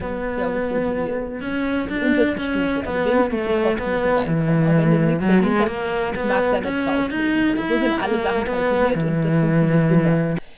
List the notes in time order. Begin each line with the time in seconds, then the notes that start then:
0.01 B3
1.41 C#4
1.89 D4
2.37 C#4
2.85 B3
3.30 A3
3.78 B3
4.26 E3
5.20 F#3
5.43 G#3
5.66 A#3
6.15 B3
6.63 C#4
7.10 D#4
7.56 E4
8.00 A#3
8.46 B3
8.94 E3